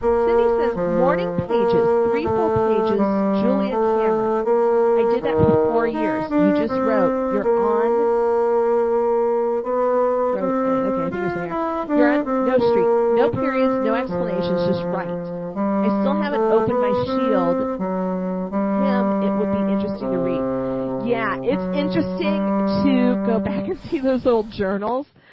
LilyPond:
\new Staff \with { instrumentName = "bassoon" } { \time 4/4 \tempo 4 = 81 ais4 f4 ais4 a4 | g4 a4 ais4 dis4 | dis'8 d'8 c'4 ais2~ | ais4 b4 c'4 f'8 e'8 |
d'8 c'8 ais4 c'4 f4~ | f4 g4 a8 b8 c'4 | fis4 g2 c4~ | c4 fis4 g2 | }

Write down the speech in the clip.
Cindy says, morning pages, three full pages, Julia Cameron. I did that for four years. You just wrote, you're on, wrote, uh, okay, I think there's something here. You're on no street, no periods, no explanations, just write. I still haven't opened my shield. Him, it would be interesting to read. Yeah, it's interesting to go back and see those old journals.